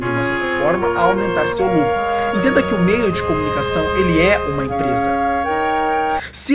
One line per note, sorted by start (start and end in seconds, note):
0.00 0.39 C#4
0.00 1.54 F4
0.00 0.78 G#4
0.00 1.56 C#5
0.39 0.78 C4
0.80 1.95 A#3
0.80 1.16 A#4
1.16 1.55 C5
1.57 3.09 A#4
1.57 3.12 C#5
1.57 2.33 F5
1.95 2.32 G#3
2.32 3.09 F#3
2.32 4.66 D#5
3.09 4.65 G#3
3.09 5.43 G#4
3.09 4.68 C5
4.68 5.46 C#4
4.68 6.20 C#5
4.68 5.44 F5
5.43 6.20 D#4
5.43 6.20 A#4
5.43 6.20 G5